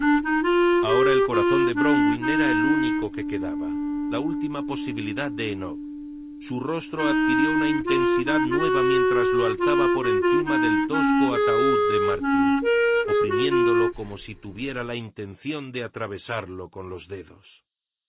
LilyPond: \new Staff \with { instrumentName = "clarinet" } { \time 4/4 \tempo 4 = 138 d'8 dis'8 f'4 g'4 f'4 | d'4 dis'2 d'4~ | d'1~ | d'1 |
dis'2 f'4 dis'8 f'16 fis'16~ | fis'2 f'4 fis'8 f'8 | dis'4 cis'4 gis'2 | cis'4 ais'4 gis'8 fis'8 f'4 | }